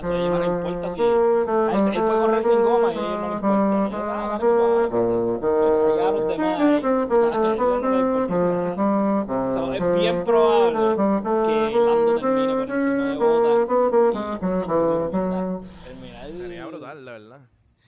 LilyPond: \new Staff \with { instrumentName = "bassoon" } { \time 4/4 \tempo 4 = 123 f2 ais4 a8 g8 | a4 ais4 gis4 g4 | gis4 ais4 ais,4 dis4~ | dis4 dis'8 d'8 c'8 ais8 a8 b8 |
c'4 f4 g4 c4 | f4 ais4 a8 g8 a4 | ais4 c'4 cis'4 ais4 | b8 ais8 gis8 fis8 e4 fis4 | }